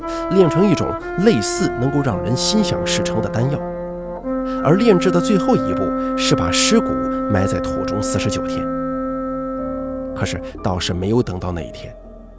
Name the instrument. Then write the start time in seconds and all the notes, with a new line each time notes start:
bassoon
0.00 E4
1.00 F4
2.09 F3
4.21 C4